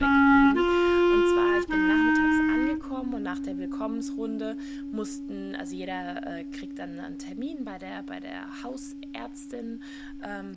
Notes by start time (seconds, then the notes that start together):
0.01 C#4
0.54 F4
1.68 D#4
2.78 C#4